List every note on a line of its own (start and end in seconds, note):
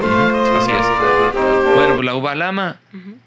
0.00 0.66 A3
0.00 1.34 F4
0.00 0.66 C5
0.00 0.32 F5
0.32 0.66 D#5
0.66 0.99 A#3
0.66 1.00 A#4
0.66 1.33 D5
1.00 1.33 B3
1.00 1.32 G#4
1.32 1.64 C4
1.32 1.63 D#4
1.32 1.99 G4
1.32 1.99 C5
1.63 1.98 A#3
1.63 1.97 D4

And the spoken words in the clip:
Ujú, Sí, así una es. blueberry literal. Bueno, pues la uva lama Ujú.